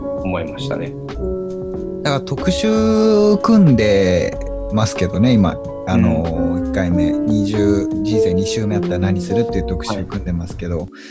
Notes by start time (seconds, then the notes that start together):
0.00 C#4
0.58 C#3
1.19 F#3
2.37 C#4
6.34 C4
6.92 D4
7.54 D#4
8.11 A3
8.69 F3
9.29 A#3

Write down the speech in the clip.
思いましたね。だから特集組んでますけどね、今。あのー、1回目、20、人生2周目あったら何するっていう特集組んでますけど、